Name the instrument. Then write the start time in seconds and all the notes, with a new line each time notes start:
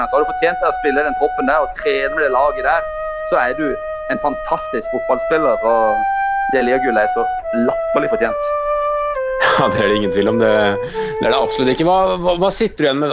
flute
0.00 F#5
1.78 D#5
4.82 E5
5.68 G5
6.54 F#5
7.42 E5
8.28 D5
9.14 C5
10.02 B4
10.92 A4